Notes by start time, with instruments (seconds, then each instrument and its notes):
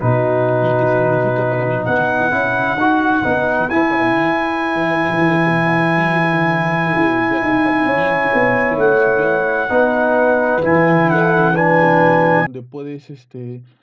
0.00 tuba B2, trombone D#4, horn F#4, trumpet B4
1.85 tuba B3, horn B4, trumpet F#5
2.31 tuba C#4, trombone E4
2.76 tuba D#4, trombone F#4
3.23 tuba B3, trombone D#4
3.69 tuba E4, trombone E4, trumpet G#5
5.09 tuba E3
6.95 tuba E4
7.42 tuba D#4
7.84 tuba C#4, horn C#5
8.33 tuba B3
8.76 tuba A3, trumpet F#5
9.69 tuba B3, trombone D#4, horn B4
10.61 tuba E3, trombone E4, trumpet G#5
11.10 horn A4, trumpet F#5
11.53 trombone D4, horn B4, trumpet G#5